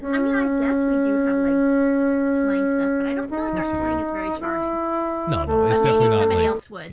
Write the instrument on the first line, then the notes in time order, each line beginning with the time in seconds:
bassoon
0.00 C#4
3.30 D#4
4.40 E4
5.46 A3